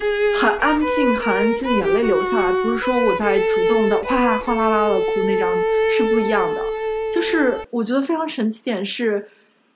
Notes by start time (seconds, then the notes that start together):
0.00 G#4
0.59 A#4
0.80 B4
1.20 A#4
1.63 B4
1.83 G4
2.02 F#4
2.81 B4
3.22 A4
4.03 B4
4.46 A4